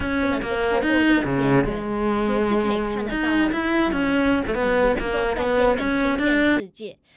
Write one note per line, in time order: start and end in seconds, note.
0.00 0.41 C#4
0.42 0.82 A#3
0.82 1.23 D#4
1.24 1.64 C#3
1.64 3.09 G#3
3.10 3.51 D#4
3.52 3.91 E4
3.91 4.43 C#4
4.47 4.54 A3
4.54 4.96 B3
4.99 5.36 A#3
5.36 5.78 B3
5.78 6.19 C#4
6.19 6.60 D4